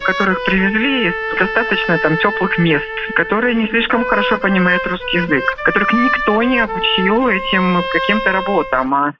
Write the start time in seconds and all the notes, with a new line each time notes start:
0.00 C#5
0.29 B4
0.56 A4
3.89 B4
4.40 C5
5.00 B4
5.27 C5
5.57 D5
6.40 C5
6.67 A4
7.19 C5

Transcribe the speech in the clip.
которых привезли из достаточно там теплых мест, которые не слишком хорошо понимают русский язык, которых никто не обучил этим каким-то работам, а